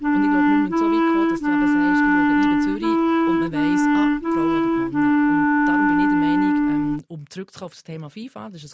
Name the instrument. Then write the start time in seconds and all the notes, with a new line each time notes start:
clarinet
0.00 D4
0.68 E4
1.39 D4
2.79 E4
3.50 D4
4.20 E4
4.90 D4